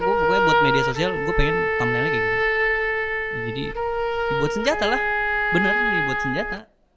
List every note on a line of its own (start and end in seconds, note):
0.00 0.94 A#4
0.94 3.75 A4
3.75 4.68 A#4
4.69 6.57 G#4